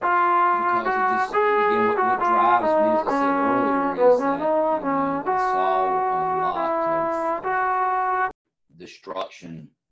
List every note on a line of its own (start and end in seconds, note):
0.02 0.85 F4
0.85 1.28 F#4
1.33 1.96 G#4
1.96 2.18 F#4
2.20 2.61 F4
2.61 3.05 D#4
3.09 3.96 C#4
3.96 4.18 B3
4.18 4.38 C#4
4.38 4.81 D#4
4.81 5.25 C#4
5.25 6.55 F#4
6.55 7.42 E4
7.43 8.31 F#4